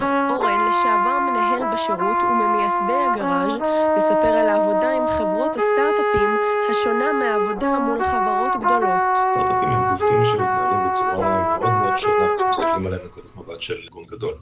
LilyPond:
\new Staff \with { instrumentName = "trombone" } { \time 4/4 \tempo 4 = 150 cis'4 f'2. | e'4 f'2. | cis'4 dis'2.~ | dis'2 gis'2~ |
gis'2. cis'4 | fis'4. f'8 fis'2~ | fis'4 gis'4 fis'2 | e'4 fis'4 gis'4 fis'8 e'8 | }